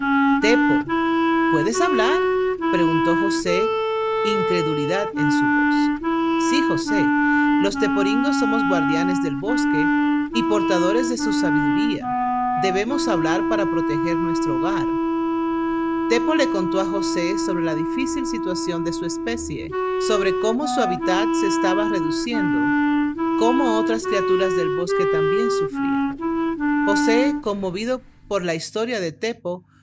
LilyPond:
\new Staff \with { instrumentName = "clarinet" } { \time 4/4 \tempo 4 = 70 cis'8 d'8 e'4 fis'4 e'4 | a'2 d'4 e'4 | d'4 cis'2 d'4 | e'4 d'4 b4 e'4~ |
e'1~ | e'2. fis'4 | b8 e'4. d'4 e'4 | fis'4 g'4 cis'8 e'8 d'4 | }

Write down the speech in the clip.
Tepo, ¿puedes hablar? preguntó José, incredulidad en su voz. Sí, José, los teporingos somos guardianes del bosque y portadores de su sabiduría. Debemos hablar para proteger nuestro hogar. Tepo le contó a José sobre la difícil situación de su especie, sobre cómo su hábitat se estaba reduciendo, cómo otras criaturas del bosque también sufrían. José, conmovido por la historia de Tepo,